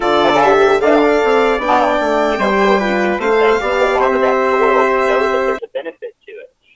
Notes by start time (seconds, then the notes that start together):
0.00 D3 F4 A4 D5
0.42 G4 E5
0.81 D4 A4 D5 F5
1.24 C4
1.58 B3 D4 G5
2.00 A3
2.38 G3 G4 C5
2.79 F4 B4
3.18 A3 A4 C5 F5
3.59 B3 G4 D5
3.99 C4 C5 E5